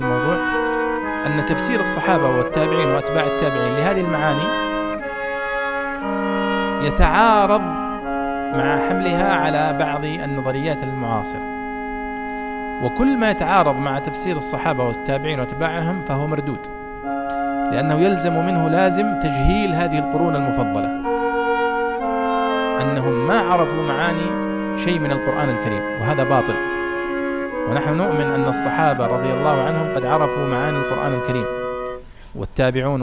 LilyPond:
<<
  \new Staff \with { instrumentName = "flute" } { \time 4/4 \tempo 4 = 60 b'2 cis''8 dis''8 e''4 | dis''4 cis''4 dis''2 | f''2 dis''2~ | dis''1~ |
dis''4 f''2.~ | f''4 fis''4 f''8 dis''8 cis''4~ | cis''4 c''4 cis''2 | fis''4 e''4 dis''2 | }
  \new Staff \with { instrumentName = "oboe" } { \time 4/4 fis'4 gis'4. c''8 cis''4 | c''4 gis'4 ais'4 gis'4~ | gis'1~ | gis'1~ |
gis'1~ | gis'4 ais'4 c''4 ais'4~ | ais'4 gis'2. | fis'8 gis'8 ais'4 b'2 | }
  \new Staff \with { instrumentName = "clarinet" } { \time 4/4 dis'2 e'8 fis'8 gis'8 a'8 | dis'4 cis'2 c'4 | cis'2 c'2~ | c'1~ |
c'4 cis'2.~ | cis'2 c'4 f'4 | dis'2 f'4. dis'8 | cis'4 fis'2. | }
  \new Staff \with { instrumentName = "bassoon" } { \time 4/4 b8 ais8 gis8 fis8 e8 dis8 cis4 | gis4 cis'4 g4 gis4 | cis8 dis8 f8 cis8 gis2~ | gis1~ |
gis4 cis2. | cis'4 ais4 a4 ais8 gis8 | g4 gis4 cis4 cis'8 b8 | ais8 gis8 fis4 b2 | }
>>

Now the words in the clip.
الموضوع أن تفسير الصحابة والتابعين وأتباع التابعين لهذه المعاني يتعارض مع حملها على بعض النظريات المعاصرة. وكل ما يتعارض مع تفسير الصحابة والتابعين واتباعهم فهو مردود لأنه يلزم منه لازم تجهيل هذه القرون المفضلة. أنهم ما عرفوا معاني شيء من القرآن الكريم وهذا باطل. ونحن نؤمن أن الصحابة رضي الله عنهم قد عرفوا معاني القرآن الكريم والتابعون